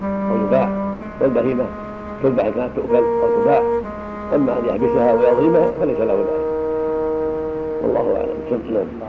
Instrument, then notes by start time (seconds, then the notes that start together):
bassoon
0.00 G3
0.99 G#3
2.87 A#3
3.82 G#3
4.77 A#3
5.74 D#3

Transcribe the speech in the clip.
أو يباع والبهيمة تذبح ان كانت تؤكل أو تباع. أما أن يحبسها ويظلمها فليس له ذلك. والله أعلم. نعم.